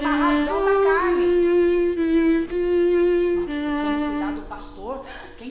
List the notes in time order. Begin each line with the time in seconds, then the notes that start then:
0.00 D4
0.49 G4
1.00 F4
1.96 E4
2.50 F4
3.47 D4